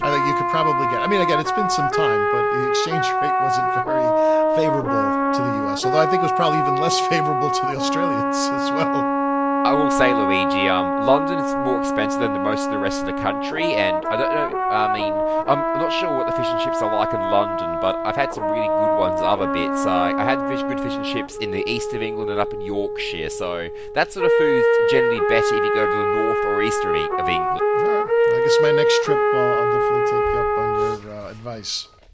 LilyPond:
\new Staff \with { instrumentName = "trombone" } { \time 4/4 \tempo 4 = 62 f'4. fis'8 gis'4 fis'4 | dis'4 cis'4 fis'2 | cis'1~ | cis'2 dis'8 e'8 fis'8 dis'8 |
e'2. dis'4 | cis'2 gis'2~ | gis'4 ais'4 gis'2 | fis'8 gis'8 ais'4 gis'2 | }